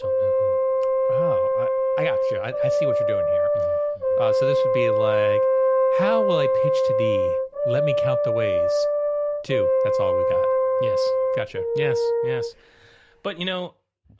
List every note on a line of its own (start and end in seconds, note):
0.00 2.50 C5
2.50 4.00 D5
4.00 7.50 C5
7.52 9.48 D5
9.48 11.48 C5
11.54 12.54 A#4